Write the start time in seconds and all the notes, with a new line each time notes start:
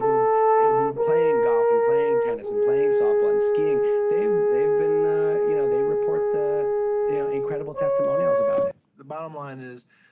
0.00 A4
0.96 A#4
2.42 G#4
7.74 C#5